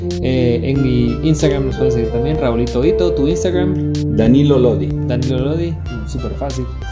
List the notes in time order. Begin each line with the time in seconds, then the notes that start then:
0.00 F3
0.32 E3
0.70 D3
1.40 G3
1.77 A3
2.10 A#3
2.80 A3
3.51 D3